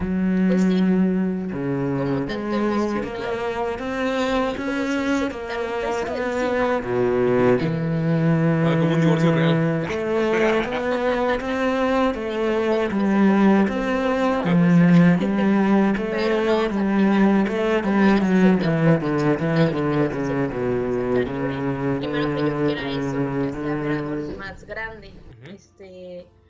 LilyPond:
\new Staff \with { instrumentName = "cello" } { \time 4/4 \tempo 4 = 79 fis2 cis4 gis4 | ais4 c'4 cis'4 ais4 | b4 b,4 e2~ | e4 a4 b4 c'4 |
a4 g4 c'4 f4 | g4 a4 g4 a8 g8 | fis8 e8 d8 e8 d8 cis8 b,4 | cis4 d4 cis4 d4 | }